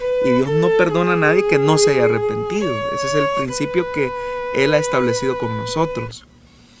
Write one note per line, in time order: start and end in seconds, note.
0.00 0.43 B4
0.46 0.88 A4
0.88 2.60 G#4
2.60 3.47 C#5
3.48 6.09 B4